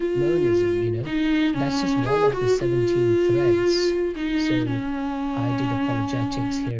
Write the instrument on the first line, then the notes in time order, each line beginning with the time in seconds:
viola
0.00 F4
1.06 D#4
1.54 C#4
2.05 G#4
2.33 F#4
2.59 F4
4.15 D#4
4.66 C#4